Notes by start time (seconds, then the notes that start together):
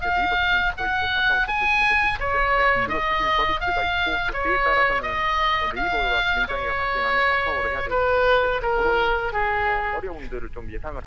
0.00 F5
0.77 F#5
1.47 G#5
2.19 C#5
2.88 D#5
3.60 F5
4.33 C#5
5.02 D#5
5.76 F5
6.48 C#5
7.89 B4
8.62 A#4
9.32 G#4